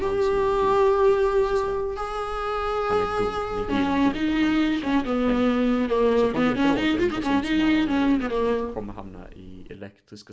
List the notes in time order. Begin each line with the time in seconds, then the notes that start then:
0.00 G4
1.96 G#4
3.68 C#4
4.14 D#4
4.82 C#4
5.04 B3
5.89 A#3
6.35 B3
6.55 C#4
6.76 D#4
6.99 F4
7.10 D#4
7.22 C#4
7.43 D#4
7.87 C#4
8.20 B3
8.30 A#3